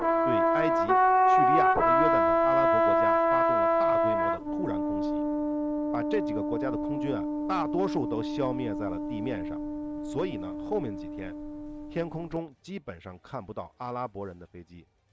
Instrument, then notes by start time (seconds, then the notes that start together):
trombone
0.00 E4
0.88 F#4
1.78 E4
4.38 D4